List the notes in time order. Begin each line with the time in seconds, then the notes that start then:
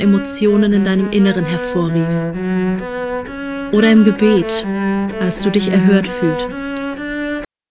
0.00 C#4
0.48 A3
0.71 F#3
0.95 G#3
1.15 A#3
1.39 B3
1.87 E3
2.33 F#3
2.79 B3
3.27 C#4
3.74 D4
3.95 C#4
4.19 B3
4.40 A3
4.63 G3
5.11 A3
5.39 G3
5.57 F#3
6.05 B3
6.51 C#4
6.97 D4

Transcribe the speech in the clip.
Emotionen in deinem Inneren hervorrief. Oder im Gebet, als du dich erhört fühltest.